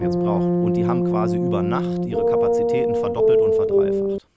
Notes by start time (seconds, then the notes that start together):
0.00 F3
2.12 A#3
3.15 A3
3.68 G3